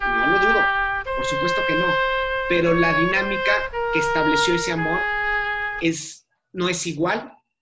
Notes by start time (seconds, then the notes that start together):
0.00 G4
1.05 C5
2.64 C#5
3.15 C5
3.72 A#4
4.76 G#4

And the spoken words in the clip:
No lo dudo, por supuesto que no. Pero la dinámica que estableció ese amor es, no es igual